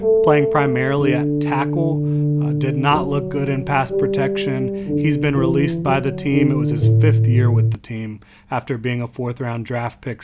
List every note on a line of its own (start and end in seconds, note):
0.00 0.97 A3
0.97 2.91 D3
2.93 3.89 F#3
3.89 4.86 G3
4.86 5.34 D3
5.36 5.84 E3
5.84 6.31 F#3
6.31 6.79 D3
6.80 7.75 A2